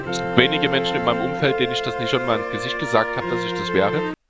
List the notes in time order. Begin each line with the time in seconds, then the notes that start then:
0.00 F3 C4 A4 F5
1.41 A3 F4 C5
2.29 A#3 D5
2.79 A#4
3.21 F3 C5
3.67 A4
3.93 D#4